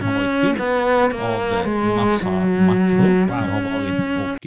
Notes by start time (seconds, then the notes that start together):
0.00 C#4
0.59 B3
1.11 A#3
1.64 G#3
2.21 F#3
3.28 C#4